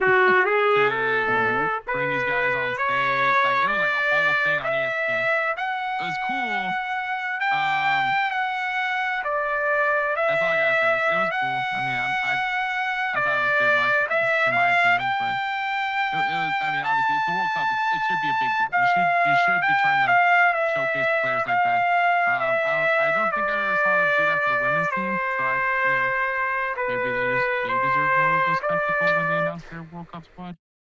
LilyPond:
\new Staff \with { instrumentName = "trumpet" } { \time 4/4 \tempo 4 = 65 fis'8 gis'8 a'4 b'4 cis''4 | d''4 e''4 fis''2 | g''4 fis''4 d''4 e''4~ | e''16 fis''2 d''4 e''8 f''16~ |
f''16 g''2 a''4.~ a''16~ | a''16 f''4 g''8 f''8 e''4 f''8.~ | f''16 e''4 d''4.~ d''16 c''4~ | c''4 b'4 c''4 d''4 | }